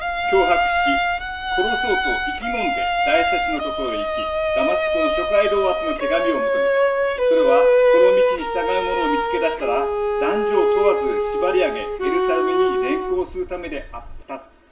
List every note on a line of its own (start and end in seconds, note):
0.00 1.19 F5
1.19 2.39 F#5
2.42 3.58 F5
3.58 5.98 D#5
5.99 7.18 C#5
7.18 8.38 B4
8.38 9.58 A#4
9.59 11.98 G#4
11.98 13.18 F#4